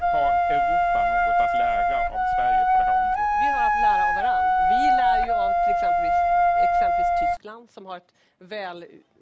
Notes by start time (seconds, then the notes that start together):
0.00 F5
2.11 F#5
3.15 G#5
4.20 F#5
5.26 F5